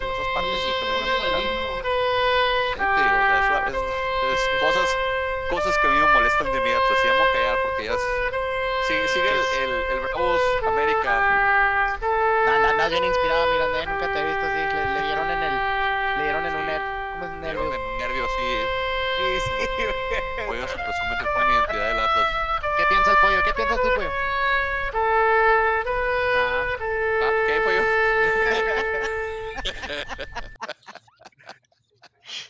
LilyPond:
\new Staff \with { instrumentName = "oboe" } { \time 4/4 \tempo 4 = 65 c''2 b'4 g'4 | c''2 d''4 c''4~ | c''8 b'8 c''2 b'8 a'8 | g'4 a'4 b'4 g'4~ |
g'2. c''4~ | c''2~ c''8 f''8 d''8 e''8~ | e''8 d''4 cis''16 b'16 cis''4 a'4 | b'4 a'2. | }